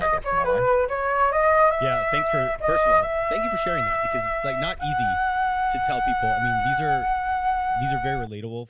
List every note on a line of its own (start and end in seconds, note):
0.00 0.20 D#5
0.24 0.44 C#5
0.44 0.88 B4
0.88 1.32 C#5
1.32 1.70 D#5
1.70 2.57 E5
2.60 3.02 D#5
3.02 4.75 E5
4.79 8.27 F#5